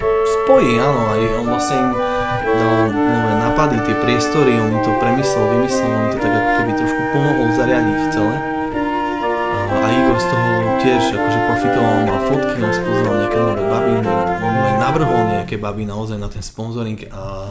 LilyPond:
<<
  \new Staff \with { instrumentName = "flute" } { \time 4/4 \tempo 4 = 124 e''2. fis''4 | g''2 fis''2~ | fis''4.~ fis''16 g''4 d''4 dis''16~ | dis''8. f''4 g''2~ g''16~ |
g''2 ais''2 | g''4 a''4 g''4 f''4~ | f''4 e''8 d''8 c''4 d''4 | e''4 f''8. g''4~ g''16 f''4 | }
  \new Staff \with { instrumentName = "saxophone" } { \time 4/4 cis''2. d''4~ | d''4 cis''4 a'4.~ a'16 d''16~ | d''4.~ d''16 c''4 b'4 c''16~ | c''8. ais'2.~ ais'16~ |
ais'2. d''4 | c''2~ c''8 ais'8 a'4 | g'2 a'8 g'8 f'4 | g'4 a'8. ais'16 c''8. ais'16 a'4 | }
  \new Staff \with { instrumentName = "cello" } { \time 4/4 a'1 | b'4 e'4 d'4.~ d'16 a'16~ | a'4.~ a'16 g'2~ g'16~ | g'8. f'4 dis'2~ dis'16~ |
dis'2 f'2 | e'4 f'4 e'4 f'4 | d'4 c'8 d'8 f'8 dis'8 d'8 c'8 | ais4 c'8 f'4 e'8 f'4 | }
  \new Staff \with { instrumentName = "tuba" } { \time 4/4 a2. d'8 cis'8 | b4 a4 d'2~ | d'4.~ d'16 dis'8 f'8 g'4 c'16~ | c'8. d'4 dis'2 dis16~ |
dis8. dis'4~ dis'16 d'4 ais4 | c'4 f4 c'4 d'4 | b4 c'4 f4 ais8 a8 | g4 f4 c4 f4 | }
>>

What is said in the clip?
spojí, áno, aj on vlastne im dal nové nápady, tie priestory, on im to premyslel, vymyslel, on im to tak ako keby trošku pomohol zariadiť celé. A Igor z toho tiež akože profitoval, mal fotky, on spoznal nejaké nové baby, on im aj navrhol nejaké baby naozaj na ten sponsoring a